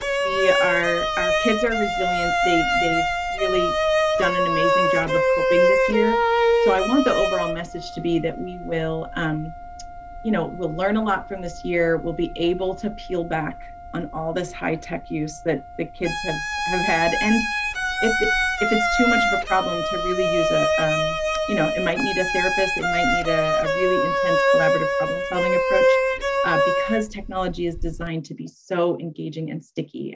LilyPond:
\new Staff \with { instrumentName = "violin" } { \time 4/4 \tempo 4 = 71 cis''4 dis''4 f''2 | dis''4 cis''4 c''4 ais'4 | dis''4 f''2.~ | f''1~ |
f''2. gis''4~ | gis''4 fis''4 f''4 dis''4~ | dis''2 gis''4 f''8 dis''8 | cis''2 c''4 cis''4 | }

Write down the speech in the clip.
we are our kids are resilient they they've really done an amazing job of coping this year so i want the overall message to be that we will um, you know we'll learn a lot from this year we'll be able to peel back on all this high tech use that the kids have have had and if the, if it's too much of a problem to really use a um, you know it might need a therapist they might need a, a really intense collaborative problem solving approach uh, because technology is designed to be so engaging and sticky.